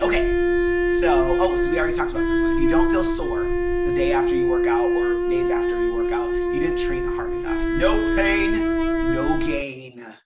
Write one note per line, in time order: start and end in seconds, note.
0.00 2.13 F4
2.13 3.19 E4
3.19 7.45 F4
7.45 9.60 E4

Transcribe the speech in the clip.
Okay. So, oh, so we already talked about this one. If you don't feel sore the day after you work out or days after you work out, you didn't train hard enough. No pain, no gain.